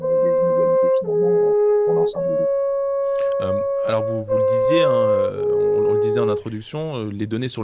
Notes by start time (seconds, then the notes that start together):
0.00 C5
1.04 G#4
2.13 C#5
4.27 C5
5.34 G#4